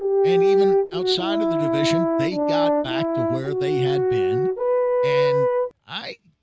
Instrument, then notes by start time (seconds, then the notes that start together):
horn
0.00 G4
0.92 F#4
1.17 E4
2.30 D4
2.85 E4
3.43 F#4
4.56 B4